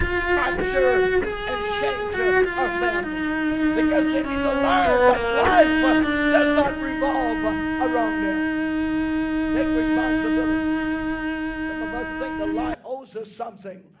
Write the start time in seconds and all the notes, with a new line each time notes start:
0.00 F4
0.61 F#4
1.23 G#4
2.13 F#4
2.44 F4
3.03 D#4
4.24 C#4
4.85 B3
5.15 A#3
5.48 D#4
6.03 D4
6.67 D#4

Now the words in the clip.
fracture, and shame to our family. Because they need to learn that life does not revolve around them. Take responsibility. Some of us think that life owes us something.